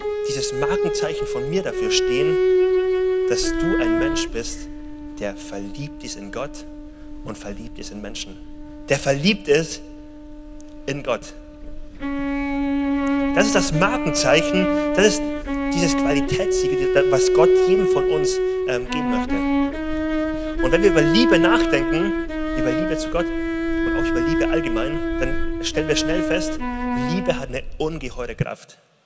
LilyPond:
\new Staff \with { instrumentName = "viola" } { \time 4/4 \tempo 4 = 70 gis'2 fis'2 | e'4 d'2.~ | d'1~ | d'2 cis'2 |
d'2 cis'4 fis'4~ | fis'2 b8 cis'8 dis'4 | e'2 dis'4 e'4~ | e'2 dis'4 b4 | }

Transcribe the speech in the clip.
dieses Markenzeichen von mir dafür stehen, dass du ein Mensch bist, der verliebt ist in Gott und verliebt ist in Menschen. Der verliebt ist in Gott. Das ist das Markenzeichen, das ist dieses Qualitätssiegel, was Gott jedem von uns ähm, geben möchte. Und wenn wir über Liebe nachdenken, über Liebe zu Gott und auch über Liebe allgemein, dann stellen wir schnell fest, Liebe hat eine ungeheure Kraft.